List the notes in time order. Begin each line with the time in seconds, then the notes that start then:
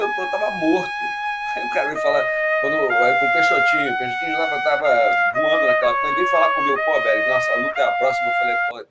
0.00 G#5
1.94 D#5
2.89 F5
3.84 F#5
4.84 F5
5.34 D#5
5.82 C#5
6.75 D#5
7.75 F5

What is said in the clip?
eu estava morto. Aí o cara veio falar, quando, com o Peixotinho, o Peixotinho já estava voando naquela época, ele veio falar comigo, pô, Bérico, nossa, a luta é a próxima. Eu falei, pô,